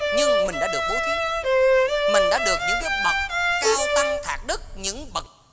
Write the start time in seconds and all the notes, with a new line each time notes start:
0.00 D5
0.52 E5
1.43 C5
1.88 D5
2.37 E5
2.59 F5
2.84 G5
3.29 F5
3.63 A4
3.78 D5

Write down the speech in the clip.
Nhưng mình đã được bố thí. Mình đã được những cái bậc cao tăng thạc đức những bậc